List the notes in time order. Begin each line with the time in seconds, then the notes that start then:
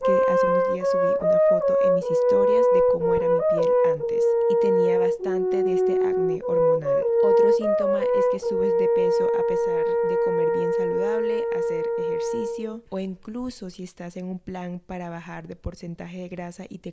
0.01 C5
0.79 C#5
1.20 D#5
1.60 C#5
2.01 B4
3.00 A#4
3.19 B4
3.39 D#5
3.57 B4
3.99 A#4
5.19 F#4
6.41 B4
6.82 C#5
7.01 A#4
7.61 D#5
7.81 C#5
7.98 B4
8.42 A#4